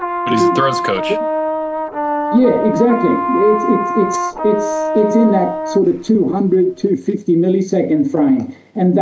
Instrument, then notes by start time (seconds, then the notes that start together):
trombone
0.00 F4
0.95 D#4
1.92 D4
2.43 D#4
2.89 F4
4.38 D#4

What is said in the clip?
but he's a throws coach. Yeah, exactly. It's it's it's it's it's in that sort of 200 250 millisecond frame, and they